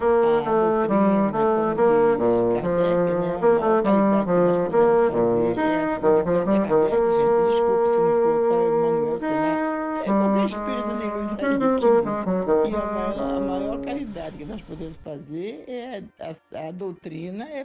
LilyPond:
\new Staff \with { instrumentName = "bassoon" } { \time 4/4 \tempo 4 = 137 ais4 a4 g4 a4 | ais4 ais,4 f4.~ f16 ais16~ | ais16 a8 g4 f4 ais4 ais,16~ | ais,8. dis'4 dis8 f8 g8 dis8 ais16~ |
ais1~ | ais4 dis'2 g4 | gis2 cis'8 c'8 ais8 gis8 | fis8 dis8 gis4 cis2 | }